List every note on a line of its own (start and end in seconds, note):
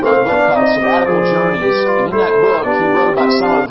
0.00 0.28 A3
0.00 0.26 C4
0.00 0.25 C5
0.00 0.56 F5
0.25 0.54 B3
0.25 0.52 D4
0.25 0.78 D5
0.53 1.06 C4
0.53 0.79 D#4
0.53 1.05 D#5
0.78 1.06 G4
0.78 1.57 C5
1.05 1.58 F3
1.05 1.58 G#4
1.05 2.09 D5
1.59 2.12 G3
1.59 1.87 G4
1.59 2.11 B4
1.87 2.11 F4
2.11 2.64 A3
2.11 2.63 E4
2.11 2.63 A4
2.11 2.63 C5
2.63 3.16 B3
2.63 3.15 D4
2.63 3.66 G4
2.63 3.15 D5
3.15 3.41 C4
3.15 3.66 C4
3.15 3.41 E5
3.41 3.66 D4
3.41 3.66 F5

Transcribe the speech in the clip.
wrote a book called Sabbatical Journeys, and in that book he wrote about some of